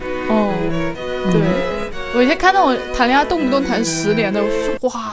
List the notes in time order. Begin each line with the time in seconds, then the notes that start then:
0.00 B3 D#4 F#4 B4
0.46 E3 E4 G#4
0.69 A#4 C#5
0.94 B3 F#4 B4 D#5
1.42 A#3 G#4 E5
1.68 G#3
1.91 A#3 F#4 C#5 F#5
2.38 B3 B4 D#5
3.12 A3
3.36 G3 E4 E5
3.60 F#3 F#5
3.83 E3 G5
4.31 A3 A4 C5